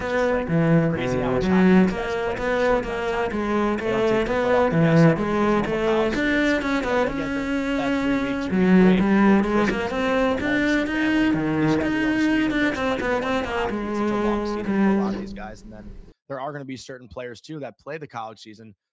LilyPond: \new Staff \with { instrumentName = "cello" } { \time 4/4 \tempo 4 = 127 b4 e4 b,4 fis4 | ais4 b4 ais4 gis4 | a4 b4 e4 gis4 | a4 d'4 cis'8 b8 cis'4~ |
cis'2 fis4 g4 | gis8 ais8 c'4 d'4 dis'4 | dis4 dis'4. d'8 c'8 b8 | c'8 ais8 gis2 g4 | }